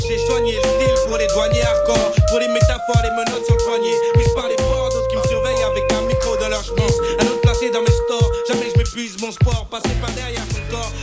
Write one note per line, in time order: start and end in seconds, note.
0.00 0.54 A#4
0.54 1.10 C5
1.10 2.19 D5
2.19 2.75 D#5
2.77 3.32 F5
3.32 4.40 A#4
4.40 6.63 C5
6.67 8.89 A#4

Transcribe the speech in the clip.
J'ai soigné le style pour les douaniers hardcore. Pour les métaphores, les menottes sur le poignet. Mis par les ports, d'autres qui me surveillent avec un micro dans leur chemise. Un autre placé dans mes stores. Jamais je m'épuise mon sport. Passer par derrière ton corps.